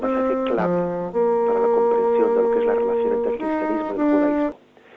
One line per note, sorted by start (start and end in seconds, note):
0.00 0.57 C4
0.57 1.12 F3
1.12 3.38 A#3
3.38 3.94 D#4
3.95 4.52 D4